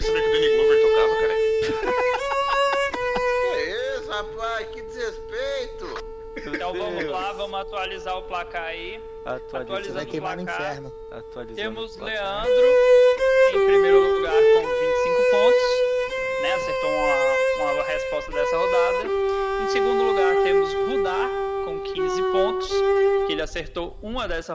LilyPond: \new Staff \with { instrumentName = "violin" } { \time 4/4 \tempo 4 = 82 a'2~ a'8 b'8 cis''4 | b'4 a'2.~ | a'1~ | a'1~ |
a'4 b'4 c''8 g'4 a'8 | b'2 c''2~ | c''4 b'4 g'2~ | g'2 fis'4 g'4 | }